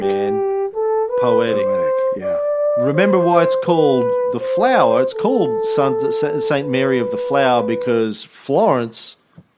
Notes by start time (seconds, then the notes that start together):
0.00 G4
0.73 A4
1.08 B4
1.45 C5
2.21 D5
2.93 C5
3.64 B4
4.38 C5
5.12 A4
6.60 B4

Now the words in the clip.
man. Poetic. poetic. Yeah. Remember why it's called the flower? It's called Saint Mary of the Flower because Florence